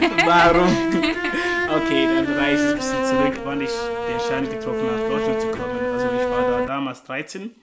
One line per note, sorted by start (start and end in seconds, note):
0.00 1.11 E4
1.13 1.69 F4
1.69 2.24 E4
2.24 2.77 D4
2.77 3.33 C4
3.34 4.43 A#3
4.43 5.54 A3
5.58 6.68 B3